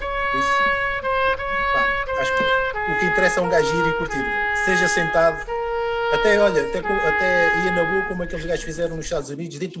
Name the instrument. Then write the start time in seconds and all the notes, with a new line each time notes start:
oboe
0.00 C#5
1.02 C5
1.38 C#5
2.06 C5
2.74 G#4
3.42 A#4
4.08 G#4
5.47 A#4
6.82 G#4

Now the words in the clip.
Por isso, pá, acho que o que interessa é um gajo ir e curtir, seja sentado. Até, olha, até, até ia na boa como aqueles gajos fizeram nos Estados Unidos, dentro